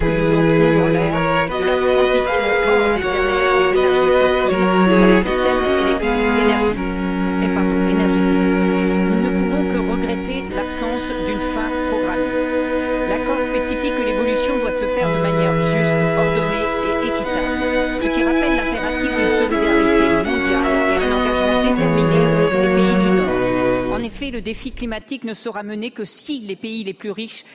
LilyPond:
<<
  \new Staff \with { instrumentName = "violin" } { \time 4/4 \tempo 4 = 80 b'4. cis''8 dis''4 f''4 | fis''4 dis''4 cis''4 dis''4 | f''4 fis''2.~ | fis''1~ |
fis''1 | e''2. fis''4 | gis''4 fis''4 e''4 fis''8 e''8 | dis''4 cis''2 b'4 | }
  \new Staff \with { instrumentName = "violin" } { \time 4/4 gis'4. ais'8 b'2 | cis''4 b'4 ais'8 gis'8 fis'4 | gis'4 ais'2.~ | ais'2 b'2~ |
b'1~ | b'1~ | b'4. a'8 gis'4 fis'4~ | fis'4 gis'4 fis'2 | }
  \new Staff \with { instrumentName = "viola" } { \time 4/4 e'2 fis'4 gis'4 | fis'2~ fis'8 e'8 dis'8 cis'8 | b4 cis'2.~ | cis'2 dis'2~ |
dis'1 | gis'2. dis'4 | e'4 dis'4 e'4 cis'4 | b4. ais16 gis16 ais4 dis'4 | }
  \new Staff \with { instrumentName = "cello" } { \time 4/4 e2 b4 ais8 gis8 | ais4 b4 fis4 b8 ais8 | gis4 fis2.~ | fis2 b2~ |
b1 | e2 e'4 b4 | e'4 b4 cis'4 ais4 | b4 e4 fis4 b,4 | }
>>